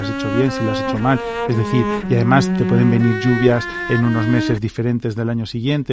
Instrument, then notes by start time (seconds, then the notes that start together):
cello
0.00 C#4
0.45 C4
0.99 A#3
1.50 G#3
2.02 F#3
3.00 F#4
3.54 F4
4.03 D#4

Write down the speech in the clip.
has hecho bien, si lo has hecho mal. Es decir, y además te pueden venir lluvias en unos meses diferentes del año siguiente.